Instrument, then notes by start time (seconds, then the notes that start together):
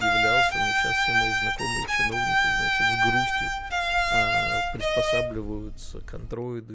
violin
0.00 F5
0.51 G5
1.58 A#5
1.87 G#5
2.11 G5
3.70 F5
4.79 D#5